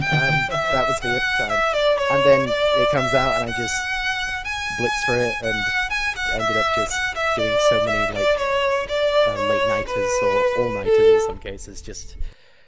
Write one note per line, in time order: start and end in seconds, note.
0.00 0.49 G5
0.50 0.99 E5
1.01 1.48 F#5
1.48 1.73 E5
1.73 1.97 D5
1.97 2.46 C#5
2.46 2.96 D5
2.96 3.46 E5
3.47 4.44 F#5
4.44 5.42 G#5
5.43 5.89 F#5
5.89 6.14 G#5
6.16 6.38 F#5
6.38 6.88 E5
6.90 7.14 F#5
7.15 7.38 E5
7.38 7.86 D5
7.86 8.11 E5
8.15 8.37 D5
8.37 8.86 C#5
8.88 9.35 D5
9.35 9.84 C#5
9.87 10.84 B4
10.84 11.33 A4